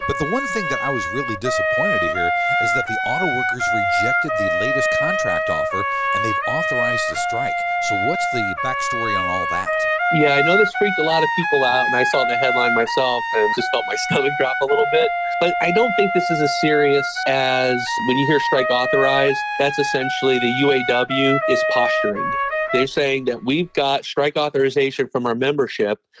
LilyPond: \new Staff \with { instrumentName = "trumpet" } { \time 4/4 \tempo 4 = 84 cis''2 dis''4 f''4 | fis''4 f''4 dis''2 | cis''4 dis''4 f''2 | cis''4. dis''8 f''4 fis''8 ais''8 |
gis''4 f''4 ais''4 fis''4~ | fis''8 f''2.~ f''8 | fis''4 ais''4 dis''4 gis''4 | fis''4. e''8 dis''4 cis''8 dis''16 e''16 | }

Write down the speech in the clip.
But the one thing that I was really disappointed to hear is that the auto workers rejected the latest contract offer and they've authorized a strike. So, what's the backstory on all that? Yeah, I know this freaked a lot of people out, and I saw the headline myself and just felt my stomach drop a little bit. But I don't think this is as serious as when you hear strike authorized, that's essentially the UAW is posturing. They're saying that we've got strike authorization from our membership.